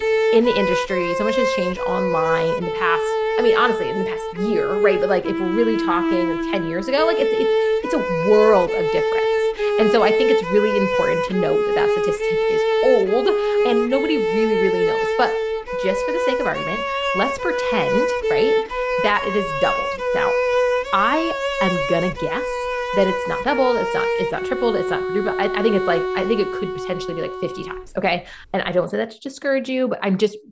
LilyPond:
\new Staff \with { instrumentName = "violin" } { \time 4/4 \tempo 4 = 69 a'8 b'8 c''4 b'4 a'4~ | a'4 gis'4 e'2 | a'4 b'4 a'4 gis'8 a'8 | b'4 gis'4 a'4 gis'4 |
a'2 b'4 cis''4 | b'4 a'8 b'8 cis''4 b'4 | cis''4. b'4. ais'4 | fis'1 | }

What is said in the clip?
in the industry, so much has changed online in the past I mean, honestly, in the past year, right? But like if we're really talking like 10 years ago, like it's it's it's a world of difference. And so I think it's really important to note that that statistic is old and nobody really really knows. But just for the sake of argument, let's pretend, right, that it is doubled. Now, I am gonna guess that it's not doubled, it's not, it's not tripled, it's not quadrupled. I, I, think it's like, I think it could potentially be like 50 times. Okay. And I don't say that to discourage you, but I'm just